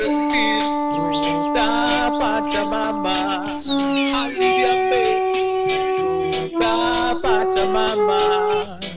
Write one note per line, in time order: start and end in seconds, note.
0.00 3.61 D4
3.61 4.31 C#4
4.31 6.47 F#4
6.47 7.20 E4
7.20 7.91 F#4
7.91 8.63 G#4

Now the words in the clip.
resistir. Ruta Pachamama, aliviame. Ruta Pachamama,